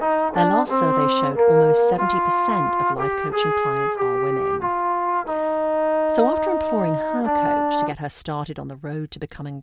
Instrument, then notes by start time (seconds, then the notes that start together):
trombone
0.00 D#4
0.34 D4
0.70 C4
1.34 A#3
1.98 F4
2.99 G4
3.31 G#4
3.97 G4
4.61 F4
5.26 D#4
7.25 D4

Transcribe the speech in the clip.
Their last survey showed almost 70% of life coaching clients are women. So, after imploring her coach to get her started on the road to becoming a